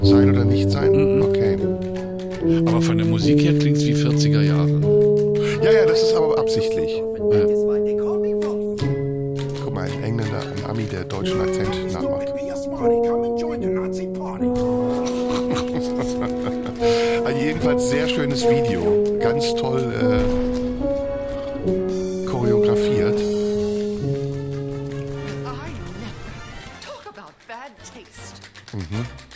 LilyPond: \new Staff \with { instrumentName = "tuba" } { \time 4/4 \tempo 4 = 75 g,4 g4 fis4 e4 | d2 gis4 a4~ | a4 gis2 cis4~ | cis2 fis4 cis'4 |
ais4 fis4 b2~ | b4 ais4 b4 ais8 gis8 | ais4 b4 cis'4 fis4 | gis2 cis2 | }